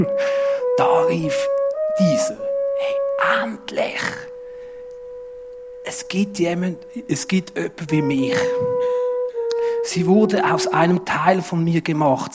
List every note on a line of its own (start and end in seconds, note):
0.00 0.58 C#5
0.58 1.17 B4
1.20 1.73 C#5
1.73 2.32 D#5
2.36 3.51 C#5
3.51 7.87 B4
7.87 8.17 A#4
8.17 9.33 B4
9.33 9.91 A#4
9.91 11.08 F#4